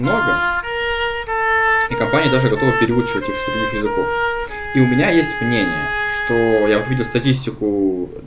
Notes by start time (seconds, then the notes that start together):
0.03 F4
0.62 A#4
1.26 A4
1.89 A#4
2.55 A4
2.90 A#4
3.20 C5
3.84 A#4
4.49 G#4